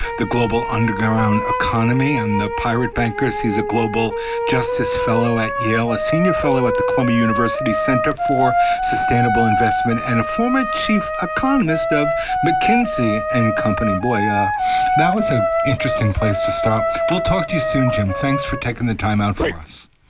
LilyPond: \new Staff \with { instrumentName = "flute" } { \time 4/4 \tempo 4 = 103 ais'2 b'4 ais'4~ | ais'4 gis'2 ais'4 | b'4 cis''4 dis''4 b'4 | cis''4 dis''4 f''4 fis''4~ |
fis''4 dis''2. | e''4 fis''4 dis''2 | gis''4 fis''4 e''4 dis''8 cis''16 dis''16 | e''2 dis''4 cis''4 | }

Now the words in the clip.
the Global Underground Economy and The Pirate Bankers. He's a Global Justice Fellow at Yale, a Senior Fellow at the Columbia University Center for Sustainable Investment, and a former Chief Economist of McKinsey and Company. Boy, uh, that was an interesting place to start. We'll talk to you soon, Jim. Thanks for taking the time out Great. for us.